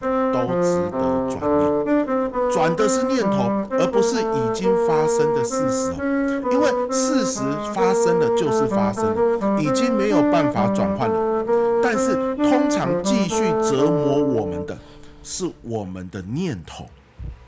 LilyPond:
\new Staff \with { instrumentName = "bassoon" } { \time 4/4 \tempo 4 = 131 c'4 f4 c4 d4 | d'8 c'8 b4 c'4 g4 | c'8 ais8 a4 ais2 | c'4 cis'4 b4 c'4 |
gis4 ais4. a8 g8 a8 | ais8 g8 c'4 d'4 g4 | a4 ais4 c'4 d'4 | f8 g8 a4 d2 | }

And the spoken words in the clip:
都值得转念。转的是念头，而不是已经发生的事实哦。因为事实发生了就是发生了，已经没有办法转换了。但是通常继续折磨我们的是我们的念头。